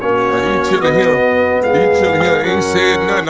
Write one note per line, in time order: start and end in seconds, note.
0.00 0.82 A#3
0.00 0.80 C#4
0.00 1.62 F#4
0.00 0.81 C#5
0.80 2.42 B3
0.80 1.61 B3
0.80 1.62 D#5
1.61 2.42 G#3
1.61 2.43 G#4
1.61 2.44 F5
2.43 3.24 F#3
2.43 3.26 C#4
2.43 3.24 A#4
2.43 3.25 F#5